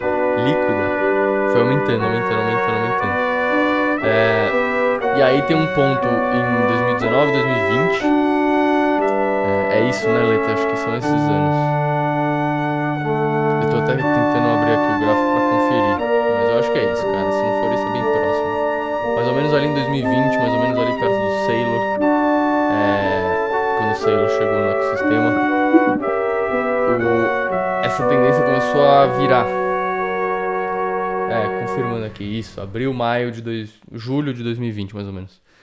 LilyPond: <<
  \new Staff \with { instrumentName = "trumpet" } { \time 4/4 \tempo 4 = 60 b'2 cis''4 d''4 | e''4 fis''4 d''4 e''4 | fis''4 e''2 fis''4~ | fis''2 a''2 |
ais''1 | a''8 ais''16 b''16 ais''4 a''2 | e''4 fis''4 e''4 fis''8 e''8 | d''4 cis''2. | }
  \new Staff \with { instrumentName = "horn" } { \time 4/4 fis'4 b'4 ais'4 b'4 | ais'8 b'8 cis''4. b'8 a'8 g'8 | fis'4 b'4 a'2~ | a'2 d''4 c''4 |
d''1 | dis''4 d''2 a'4 | cis''4. b'8 ais'8 b'8 cis''4 | b'2 ais'2 | }
  \new Staff \with { instrumentName = "trombone" } { \time 4/4 d'2 fis'2 | g'4 fis'2 e'4 | d'2 cis'4 d'4~ | d'4 a4 fis'4 f'4 |
ais'4 d'2 g'4~ | g'2 fis'4 e'8 fis'8 | g'4 fis'4 g'4 fis'4~ | fis'1 | }
  \new Staff \with { instrumentName = "tuba" } { \time 4/4 b4 g4 fis4 b8 d'8 | cis'8 b8 ais8 fis8 b4 cis'4 | d'4 g4 a4 d4~ | d2 d'2 |
ais4 g4 a4 ais4 | c'4 g4 d'4 cis'4 | a4 d'4 cis'8 b8 ais8 fis8 | b4 fis2. | }
>>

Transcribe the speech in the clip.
líquida foi aumentando, aumentando, aumentando, aumentando. É, e aí tem um ponto em 2019, 2020. É, é isso, né, Leta? Acho que são esses anos. Eu tô até tentando abrir aqui o gráfico para conferir. Mas eu acho que é isso, cara. Se não for isso, é bem próximo. Mais ou menos ali em 2020, mais ou menos ali perto do Sailor. É, quando o Sailor chegou no ecossistema. O, essa tendência começou a virar. É, confirmando aqui, isso, abril, maio de dois, julho de 2020, mais ou menos.